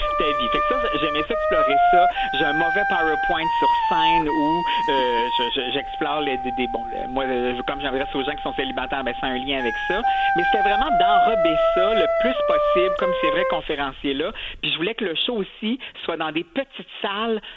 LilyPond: \new Staff \with { instrumentName = "flute" } { \time 4/4 \tempo 4 = 141 d''2. dis''4 | f''4 g''2. | ais''4 a''4 ais''2~ | ais''4 g''2.~ |
g''1~ | g''2~ g''8 gis''4 g''8~ | g''4. f''4 e''4.~ | e''4 d''4. c''4. | }